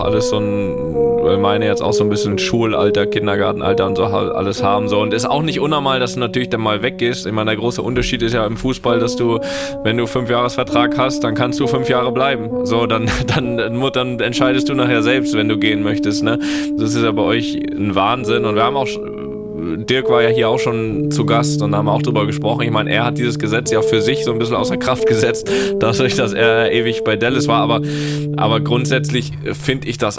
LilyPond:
\new Staff \with { instrumentName = "tuba" } { \time 4/4 \tempo 4 = 66 b4 ais4 gis8 fis8 gis4 | ais4 b4 fis2~ | fis4.~ fis16 b8 cis'4. d'16~ | d'8. ais4 b4 cis'4 d'16~ |
d'1 | gis2 a4 d4~ | d2 a4 b8 a8 | g4 a4 d2 | }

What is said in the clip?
alles so ein, weil meine jetzt auch so ein bisschen Schulalter, Kindergartenalter und so alles haben so und ist auch nicht unnormal, dass du natürlich dann mal weggehst. Ich meine, der große Unterschied ist ja im Fußball, dass du, wenn du fünf Jahresvertrag hast, dann kannst du fünf Jahre bleiben. So, dann, dann, dann entscheidest du nachher selbst, wenn du gehen möchtest, ne? Das ist ja bei euch ein Wahnsinn und wir haben auch, Dirk war ja hier auch schon zu Gast und da haben auch drüber gesprochen. Ich meine, er hat dieses Gesetz ja für sich so ein bisschen außer Kraft gesetzt, dadurch, dass er ewig bei Dallas war, aber, aber grundsätzlich finde ich das